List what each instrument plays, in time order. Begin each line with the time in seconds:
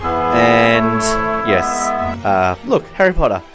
0.00 bassoon E3, clarinet B3, oboe E4, flute G#4
0.70 bassoon A3, clarinet A3, flute C#5
1.44 bassoon G#3, clarinet B3, flute E5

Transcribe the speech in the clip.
And yes, uh, look, Harry Potter.